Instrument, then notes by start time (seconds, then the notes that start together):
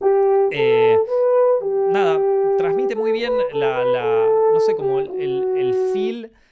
horn
0.01 G4
0.55 A4
1.07 B4
1.61 G4
2.94 A4
3.24 B4
3.52 A4
3.74 B4
4.00 A4
4.80 G4
5.08 F#4